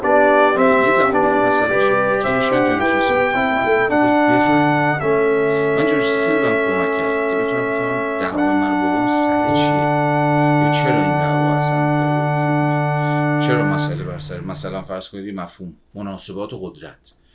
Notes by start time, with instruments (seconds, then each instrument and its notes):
0.00 tuba B3, trombone D4, horn G4, trumpet D5
0.54 trombone C4, tuba C4, trumpet E5
1.12 tuba B3, trombone D4, trumpet D5
1.69 tuba G3, trombone G4, horn B4
2.23 tuba C4, horn C5, trumpet E5
2.51 tuba D4, trumpet F#5
2.79 tuba E4, horn B4, trumpet G5
3.08 tuba B3
3.34 tuba C4, trombone E4, horn A4
3.65 tuba A3
3.89 trombone D4, tuba D4, trumpet F#5
4.45 tuba D3
5.00 tuba A3, trombone C#4, trumpet E5
8.32 tuba D4, trumpet F#5
8.38 trombone D4
9.47 tuba D3